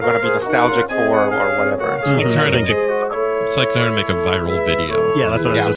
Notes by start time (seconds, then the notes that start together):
0.00 A#3 A#4 C#5 F5
0.21 G#4 C5
0.41 D#4 F#4 A#4
0.48 F#5
0.67 C#4 F4
0.88 C4 G#4 D#5 G#5
1.12 F#5
1.30 C#4 C#5 F5
1.56 C4
1.78 A#3 F#4 F#5
1.98 G#3 G#4 F5
2.20 F#3 A#4 D#5
2.68 G#3 G#4 C5
2.88 F#4
3.10 A3 E4 C#5
4.01 A4
4.43 G#3 B4 E5
4.88 A3 A4 C#5
5.32 E3 G#4 B4
5.58 B3